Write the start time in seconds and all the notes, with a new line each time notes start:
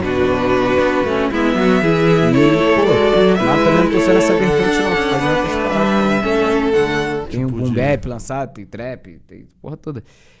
0.00 B2 D4 F#4 B4
0.79 B3
1.04 A3 C#4
1.30 G#3 B3 E4 E5
1.55 F#3 F#4
1.81 E3 E4 G#4
2.33 A3 A4 C#5
2.85 G#3 F#4 D5
3.15 F#3
3.34 E4 B4 E5
3.41 G#3
3.89 A3 A4 C#5
4.38 D3 D4 F#5
4.65 D4
4.94 C#4
5.19 B3 B4
5.46 A3
5.69 G3 E5
6.21 A3 C#4 A4
6.72 D3 A3 F#5